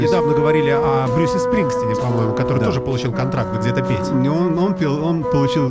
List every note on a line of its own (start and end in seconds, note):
0.00 1.02 A#3
1.02 2.05 B3
2.05 3.08 B2
3.11 5.18 F#3
5.20 5.68 B3